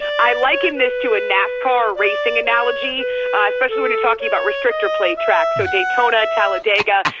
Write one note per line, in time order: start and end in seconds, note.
0.00 0.49 D5
0.50 0.74 C#5
0.74 1.95 B4
1.95 2.44 D5
2.44 2.93 C#5
2.97 3.68 B4
3.68 4.17 A4
4.19 4.68 C#5
4.68 5.16 D#5
5.16 5.64 E5
5.64 6.13 F#5
6.13 6.62 E5